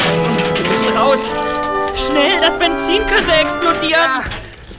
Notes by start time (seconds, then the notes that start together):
0.00 E3 B3 G#4 E5
0.61 C4 A4
0.69 A3
1.28 B3 D4 D5
1.66 G4
1.94 C4 E5
2.28 D4 F5
2.58 C#4 E4 G5
3.24 D4 F4 D5 F5
3.59 G4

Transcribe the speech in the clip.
Wir müssen raus. Schnell, das Benzin könnte explodieren.